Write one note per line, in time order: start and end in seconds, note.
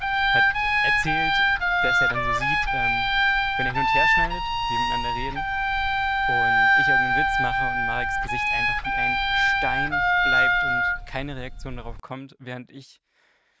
0.00 0.53 G5
0.53 1.06 G#5
1.06 1.59 G5
1.60 2.13 F5
2.14 2.40 D5
2.40 2.66 G#5
2.66 3.73 G5
3.74 4.27 A5
4.29 5.35 A#5
5.35 8.28 G5
8.28 8.81 G#5
8.83 9.91 G5
9.91 10.98 F5